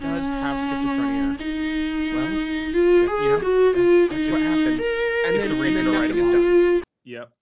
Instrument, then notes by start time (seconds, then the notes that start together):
viola
0.00 C#4
1.39 D#4
2.74 F4
3.07 G#4
3.42 F#4
3.74 F4
4.11 D#4
4.78 A#4
5.44 D#4
6.12 F4